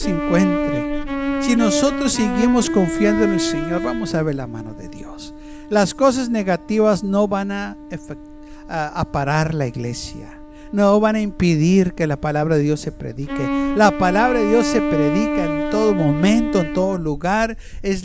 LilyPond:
\new Staff \with { instrumentName = "viola" } { \time 4/4 \tempo 4 = 113 d'2 cis'4 d'8 cis'8 | b4 e'2. | d'1~ | d'1~ |
d'1~ | d'1~ | d'4 cis'4 d'2~ | d'1 | }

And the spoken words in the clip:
se encuentre, si nosotros seguimos confiando en el Señor, vamos a ver la mano de Dios. Las cosas negativas no van a, a, parar la iglesia. No van a impedir que la palabra de Dios se predique. La palabra de Dios se predica en todo momento, en todo lugar. Es